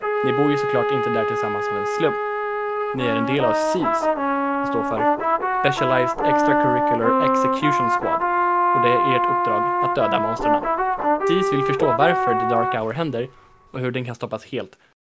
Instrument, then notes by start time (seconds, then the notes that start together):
trombone
0.02 G#4
2.98 C#4
3.39 D#4
3.83 E4
4.02 D#4
4.16 C#4
4.98 D4
5.20 E4
5.41 F#4
5.77 E4
6.20 D4
7.02 C4
7.61 F4
8.01 E4
8.20 F4
9.99 E4
10.41 D4
10.63 E4
10.77 F#4
11.02 D4
11.20 G4
11.81 E4
12.00 F#4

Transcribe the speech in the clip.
Ni bor ju såklart inte där tillsammans av en slump. Ni är en del av SEAS, som står för Specialized Extracurricular Execution Squad, och det är ert uppdrag att döda monstren. SEAS vill förstå varför The Dark Hour händer och hur den kan stoppas helt.